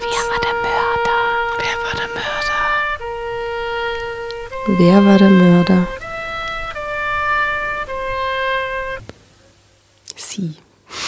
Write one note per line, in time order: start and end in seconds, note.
0.00 2.23 A#4
2.23 2.98 D5
2.99 4.49 A#4
4.51 6.00 C5
6.00 6.74 E5
6.74 7.86 D5
7.87 8.99 C5